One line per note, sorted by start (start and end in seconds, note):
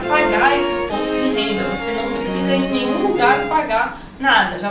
0.00 0.43 A3
0.00 0.90 F4
0.00 0.44 C5
0.00 0.46 F5
0.43 0.88 A#3
0.43 0.89 A#4
0.43 0.90 C#5
0.90 1.36 C4
0.90 1.33 D#4
0.90 1.78 G#4
0.90 1.33 D#5
1.33 2.68 C#4
1.33 1.55 C#4
1.33 2.22 F5
1.55 1.78 C4
1.78 2.01 A#3
1.78 2.66 A#4
2.01 2.24 G#3
2.24 2.69 F#3
2.24 3.14 D#5
2.66 3.13 G#3
2.66 3.13 C4
2.66 3.56 G#4
3.13 3.58 C#3
3.13 3.58 G#3
3.13 3.59 F5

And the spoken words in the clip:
pagar esse imposto de renda. Você não precisa em nenhum lugar pagar nada, já